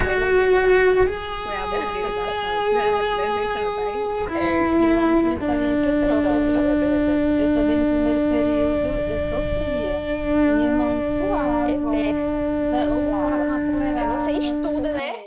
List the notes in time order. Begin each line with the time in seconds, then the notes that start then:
0.00 F#4
1.06 G#4
4.28 E4
5.40 D4